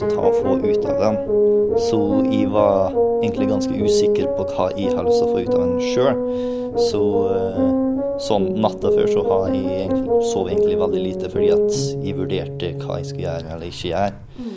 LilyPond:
\new Staff \with { instrumentName = "tuba" } { \time 4/4 \tempo 4 = 143 gis8 ais8 c'8 gis8 cis'4 gis4 | ais4 c'4 cis'4 ais4 | c'4 gis4 cis'4. b8 | ais4 b2. |
ais8 gis8 ais4 c'4 cis'4 | fis4 gis4 ais8 c'8 cis'8 c'8 | ais4 gis4 fis4 gis4 | cis1 | }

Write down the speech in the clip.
til å ta og få ut av den. Så jeg var egentlig ganske usikker på hva jeg har lyst til å få ut av den sjøl. Så eh, Sånn natta før så har jeg egentlig, sov jeg egentlig veldig lite fordi at jeg vurderte hva jeg skulle gjøre eller ikke gjøre.